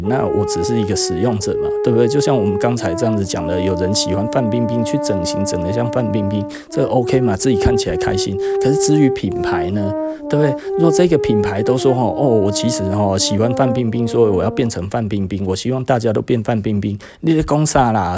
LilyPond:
\new Staff \with { instrumentName = "horn" } { \time 4/4 \tempo 4 = 130 gis'2 fis'4 gis'4~ | gis'2 e'4 d'4~ | d'1~ | d'2~ d'8 e'8 fis'4 |
g'4 fis'4 g'2 | f'4 dis'4 d'4 g'4 | gis'4 g'8 f'8 dis'2~ | dis'8 d'8 c'4 ais2 | }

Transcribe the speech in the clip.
那我只是一个使用者嘛，对不对？就像我们刚才这样子讲的，有人喜欢范冰冰去整形，整得像范冰冰，这 OK 嘛？自己看起来开心。可是至于品牌呢，对不对？若这个品牌都说哦，我其实哦喜欢范冰冰，所以我要变成范冰冰，我希望大家都变范冰冰，你在讲啥啦？